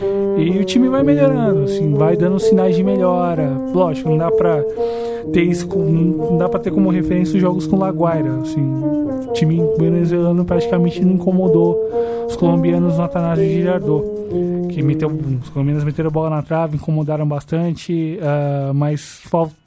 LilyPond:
\new Staff \with { instrumentName = "tuba" } { \time 4/4 \tempo 4 = 126 g4 fis4 d4 g4 | gis4 a4 b4 c'4~ | c'8 ais8 a4 ais4 dis8 f8 | g8 dis8 ais4 dis2~ |
dis4 dis'4. d'8 c'8 ais8 | a8 g8 f4 ais4 f4 | a4 ais4 c'4 cis'4 | g4 gis4 f4 dis4 | }